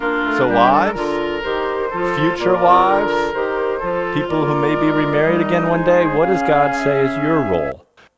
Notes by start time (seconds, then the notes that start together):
0.00 A#3 D4 F4 A#4
0.23 A3
0.47 G3 G4
0.72 A4
0.94 D3 F4 A#4
1.42 D#3 G4 C5
1.90 F3 F4 A4
2.38 A#2 A#4 D5
2.65 C3
2.84 D3 A#4
3.33 D#3 G4 C5
3.79 F3 F4 A4
4.28 A#3 A#4 D5
4.74 G#3
5.23 G3 D#4 D#5
5.71 G#3 G#4 C5
6.20 C#3 C#4 F5
6.77 E5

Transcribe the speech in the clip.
So, wives, future wives, people who may be remarried again one day, what does God say is your role?